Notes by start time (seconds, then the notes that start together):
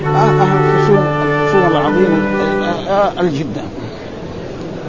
0.00 D3 F#4 A4
0.48 G4
0.91 D4 A4 D5
1.83 G3 B4
2.31 G4